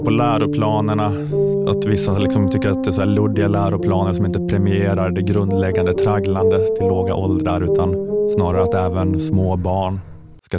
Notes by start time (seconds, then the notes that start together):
0.00 D3
1.30 G3
2.17 C4
3.33 E3
3.78 F3
5.48 A#3
5.71 A3
5.94 G3
6.37 A3
6.78 A#3
7.21 D#3
7.65 G3
8.06 G#3
8.53 A#3
8.95 D#3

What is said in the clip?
på läroplanerna. Att vissa liksom tycker att det är så här luddiga läroplaner som inte premierar det grundläggande tragglandet till låga åldrar, utan snarare att även små barn ska